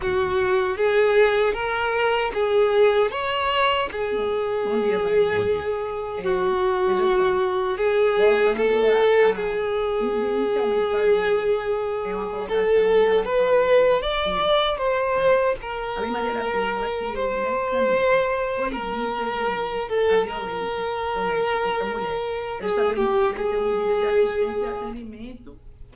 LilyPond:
\new Staff \with { instrumentName = "violin" } { \time 4/4 \tempo 4 = 77 fis'4 gis'4 ais'4 gis'4 | cis''4 gis'2. | fis'2 gis'4 a'4 | gis'1 |
a'4 b'4 d''4 c''4 | ais'2 c''2 | ais'4. a'8 ais'2~ | ais'4 gis'8 g'8 gis'2 | }